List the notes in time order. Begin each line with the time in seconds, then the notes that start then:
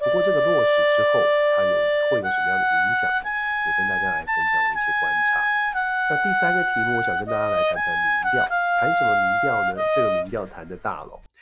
0.00 D5
2.22 F#5
3.23 G#5
4.26 A5
4.74 G#5
5.73 F#5
7.26 D#5
7.75 G#5
8.23 F#5
8.49 F5
9.75 D#5